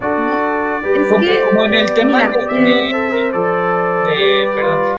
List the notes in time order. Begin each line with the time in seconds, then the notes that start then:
0.00 D4 F#4 A4 D5
0.82 G3 G4 B4
1.25 A3 C5
1.67 B3 D5
2.47 C4 E5
2.89 A4 C5
3.11 A#4
3.31 F3 A4 D5
4.15 G3 G4 B4
4.60 F4